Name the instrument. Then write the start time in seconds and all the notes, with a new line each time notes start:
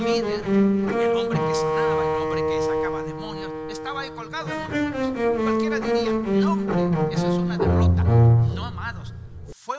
double bass
0.00 A#3
0.21 G#3
0.44 G3
0.90 A#3
1.33 D#3
4.47 D#4
4.71 D4
4.92 C4
5.15 A#3
5.37 A3
5.84 A#3
6.04 A3
6.24 G3
6.71 F3
6.93 D#3
7.15 F3
7.63 F2
8.06 A#2